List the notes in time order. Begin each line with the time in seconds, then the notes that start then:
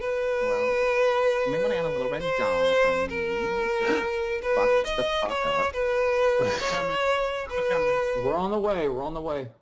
0.00 B4
2.19 C5
3.09 A#4
4.42 B4
4.84 D#5
5.28 C#5
5.73 B4
6.59 C#5
7.49 B4